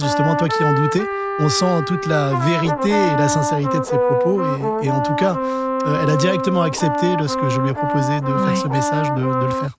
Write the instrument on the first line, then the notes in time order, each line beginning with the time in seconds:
trombone
0.01 D4
0.48 A4
0.98 G4
2.31 F4
2.40 E4
2.66 D4
2.76 C4
2.90 D4
3.62 C4
3.88 B3
4.35 C4
4.61 A3
4.85 D4
5.31 C4
6.79 D4
7.25 C4
7.74 D4
8.21 C4
8.71 D4
9.21 C4